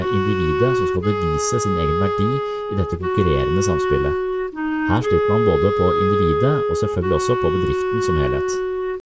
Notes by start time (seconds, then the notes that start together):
0.00 F#4
1.00 G#4
3.00 F#4
4.52 D#4
5.00 G#4
6.99 F#4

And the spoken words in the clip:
individet som skal bevise sin egen verdi i dette konkurrerende samspillet. Her sliter man både på individet og selvfølgelig også på bedriften som helhet.